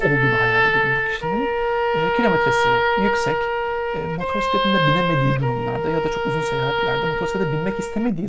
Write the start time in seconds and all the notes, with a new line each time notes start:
0.00 A4
1.21 A#4
4.19 C5
5.41 A#4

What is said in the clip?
olduğunu hayal edelim bu kişinin. E, kilometresi yüksek, e, motosikletinde binemediği durumlarda ya da çok uzun seyahatlerde motosiklete binmek istemediği